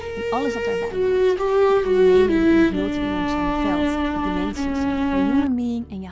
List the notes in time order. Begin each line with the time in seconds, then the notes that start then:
0.00 A#4
0.91 F#4
1.38 G4
1.83 F#4
2.28 E4
2.72 D4
4.55 C#4